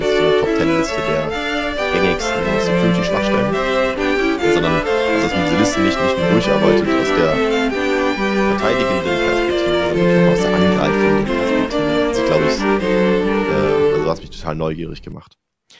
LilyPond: <<
  \new Staff \with { instrumentName = "violin" } { \time 4/4 \tempo 4 = 136 d''4 e''2 f''4 | g''4 f''8 e''8 d''2 | e''4 g''4 f''8 e''8 f''4~ | f''4 e''4 d''4. e''8~ |
e''4 f''8 g''2 e''8~ | e''8 f''4 d''4 c''4 d''8~ | d''8 ais'4 c''4 d''4 c''8~ | c''8 ais'8 c''4 ais'4 a'4 | }
  \new Staff \with { instrumentName = "violin" } { \time 4/4 a'4. b'8 cis''4 d''4~ | d''4 c''2 b'4 | c''4 g'4 a'8 b'8 c''4 | d''4. c''4 b'8 a'8 g'8~ |
g'8 a'4 g'4 b'4 c''8~ | c''2 ais'8 a'4.~ | a'8 g'4 f'8 dis'8 d'4 e'8 | fis'8 g'8 a'4. g'4 fis'8 | }
  \new Staff \with { instrumentName = "viola" } { \time 4/4 fis'4 e'4 a'2 | g'4 a'2 g'4~ | g'4 d'8 e'8 f'8 g'8 a'8 e'8 | d'4 e'8 g'8 a'8 g'8 f'8 e'8 |
d'8 c'4 d'4 g'4.~ | g'8 f'2. d'8~ | d'4. c'4 ais4. | c'8 d'8 dis'8 d'2~ d'8 | }
  \new Staff \with { instrumentName = "cello" } { \time 4/4 d'4 cis'4 a4 d'4 | b4 a8 g8 f4 g4 | c'4 b8 cis'8 d'4 a4 | b4 c'4 f8 g4 c'8 |
b8 a4 b4 g4 c'8~ | c'8 a4 ais4 f4 fis8~ | fis8 g4 a4 ais4. | a8 g8 fis4 g8 g,8 d4 | }
>>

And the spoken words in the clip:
Das ist so eine Top 10-Liste der gängigsten Security-Schwachstellen. Sondern, also dass man diese Liste nicht, nicht nur durcharbeitet aus der verteidigenden Perspektive, sondern wirklich auch mal aus der angreifenden Perspektive. Also ich glaube, ich äh, also das hat mich total neugierig gemacht.